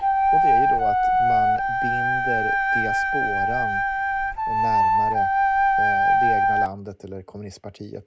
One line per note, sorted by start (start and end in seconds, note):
0.00 0.78 G5
0.78 1.57 F#5
1.57 4.33 G5
4.36 5.14 A5
5.14 6.66 G5